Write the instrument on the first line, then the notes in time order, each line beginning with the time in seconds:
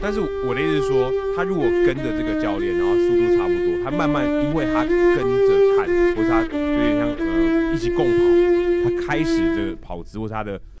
viola
0.00 G4
1.60 F4
1.97 D#4
2.58 F4
3.90 D4
4.55 D#4
4.88 F4
5.19 G4
5.85 F4
6.16 E4
6.51 D4
7.18 E4
7.81 F4
9.10 E4